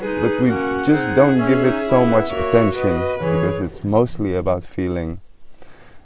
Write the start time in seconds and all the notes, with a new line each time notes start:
0.00 G#3 D#4 G#4 B4
0.44 A#3 C#4 F#4 F#5
0.88 C4 D#4 G#4
1.36 C#4 E5
1.59 D#4
1.85 E4
2.07 B3
2.28 A#3 F#4 C#5
2.73 B3 B4 D#5
3.19 E3 G#4 C#5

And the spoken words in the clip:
but we just don't give it so much attention because it's mostly about feeling.